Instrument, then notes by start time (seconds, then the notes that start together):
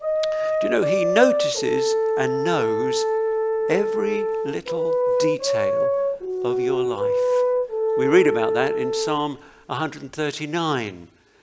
horn
0.00 D#5
0.80 D5
1.55 A4
4.65 B4
5.39 C#5
6.20 F#4
6.97 B4
7.69 A4